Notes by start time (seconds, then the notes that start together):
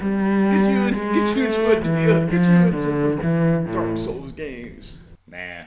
0.00 G3
0.93 G#3
1.36 A3
1.82 E3
2.31 F3
2.71 D3
3.22 E3
3.65 A2